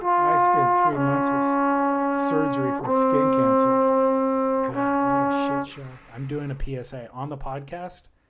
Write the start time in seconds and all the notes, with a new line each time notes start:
0.00 F4
0.93 C#4
2.85 C4
4.72 C#4